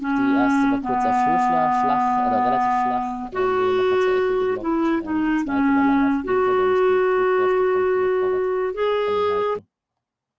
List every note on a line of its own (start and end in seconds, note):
0.00 0.81 C#4
0.81 3.31 B3
3.32 4.57 F#4
4.61 5.02 E4
5.03 5.44 D#4
5.44 6.23 C#4
6.23 8.73 F#4
8.74 9.57 G#4